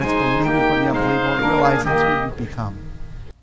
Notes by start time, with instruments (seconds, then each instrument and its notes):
0.00 double bass G#3, saxophone D#4, oboe C5 G#5
0.43 double bass A#3, oboe G4 G5
0.92 double bass G#3, oboe C5 F5
1.39 double bass A#3, saxophone D4, oboe A#4
1.62 oboe G#4
1.84 double bass D#3, saxophone A#3, oboe G4 D#5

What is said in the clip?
It's believing for the unbelievable and realize it's who you've become.